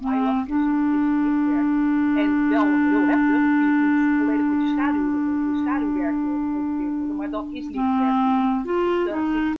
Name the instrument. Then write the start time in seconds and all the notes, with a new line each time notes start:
clarinet
0.00 C4
0.46 D4
7.74 C4
8.64 F4
9.10 D#4